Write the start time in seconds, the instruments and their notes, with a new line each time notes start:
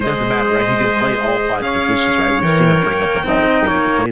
0.00 cello G#3, clarinet G#4, trumpet C5, violin D#5
1.61 cello C#4, trumpet C#5, violin F5
2.41 cello E3, clarinet A#4, violin G5
2.84 cello A#3
3.23 cello C4, clarinet D#4, trumpet D#5
3.67 cello A#3, trumpet C#5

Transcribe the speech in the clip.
It doesn't matter, right? He can play all five positions, right? We've seen him bring up the ball to the court. He can play